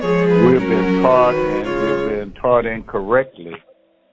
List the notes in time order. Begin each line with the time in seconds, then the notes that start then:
0.00 F3 G#3 G#4 C#5
0.29 B4
0.56 F#3 C#4 F#4 A#4
1.08 D#3 F#3 B4
1.62 C#3 G#3 F4 C#5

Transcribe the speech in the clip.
we've been taught, and we've been taught incorrectly.